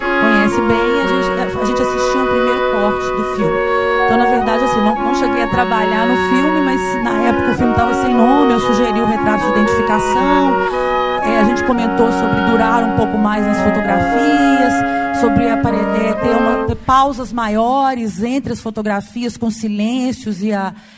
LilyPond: <<
  \new Staff \with { instrumentName = "flute" } { \time 4/4 \tempo 4 = 115 cis''2. dis''4~ | dis''2~ dis''8 cis''4 fis''8~ | fis''8 gis''2 ais''4.~ | ais''4. gis''4 fis''4.~ |
fis''8 gis''2 ais''4.~ | ais''8 gis''2 fis''4.~ | fis''4. dis''4 f''4.~ | f''2 dis''2 | }
  \new Staff \with { instrumentName = "oboe" } { \time 4/4 gis'4 ais'2 b'4~ | b'2~ b'8 cis''4.~ | cis''8 dis''4 cis''2~ cis''8~ | cis''2 b'8 ais'4 dis''8~ |
dis''4. cis''4. b'8 cis''8 | ais'8 dis''4 cis''8 gis'8 ais'4.~ | ais'4. gis'2~ gis'8~ | gis'2 ais'4 c''4 | }
  \new Staff \with { instrumentName = "clarinet" } { \time 4/4 f'2 fis'2~ | fis'1~ | fis'4. f'4 fis'4.~ | fis'4. f'4 fis'4.~ |
fis'4. f'8 dis'16 f'16 fis'4.~ | fis'4. f'4 cis'4.~ | cis'4. c'4 cis'4.~ | cis'2. c'4 | }
  \new Staff \with { instrumentName = "bassoon" } { \time 4/4 cis'4 ais4 fis4 b4~ | b2~ b8 ais4.~ | ais8 b4 cis'4 fis4.~ | fis4. cis'4 dis'8 cis'8 b8 |
ais8 b8 gis8 cis'8 b8 ais8 gis8 fis8~ | fis8 b4 cis'4 fis4.~ | fis4. gis8 fis8 f8 dis8 cis8~ | cis4 cis'4 g4 a4 | }
>>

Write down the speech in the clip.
conhece bem, a gente, a gente assistiu um primeiro corte do filme. Então, na verdade, assim, não, não cheguei a trabalhar no filme, mas na época o filme estava sem nome, eu sugeri o retrato de identificação, é, a gente comentou sobre durar um pouco mais nas fotografias, sobre é, ter, uma, ter, pausas maiores entre as fotografias com silêncios e, a,